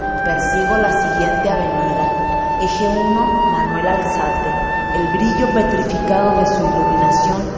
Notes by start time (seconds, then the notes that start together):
0.00 G5
1.50 A5
2.94 A#5
3.66 A5
5.87 G#5
6.62 A5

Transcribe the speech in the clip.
persigo la siguiente avenida. Eje 1, Manuel Alzate. El brillo petrificado de su iluminación